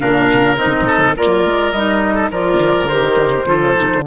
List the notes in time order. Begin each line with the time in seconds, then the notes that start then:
0.00 A#2 D4 A#4 F5
0.56 C4 D#4 D#5
0.86 A4
1.16 A#3 F4 A#4 D5
1.46 G#3
1.72 G3 D#4 D#5
2.14 A4
2.31 F3 F4 A#4 D5
2.87 D#3 G4 C5
3.45 F3 F4 A4
3.75 D#4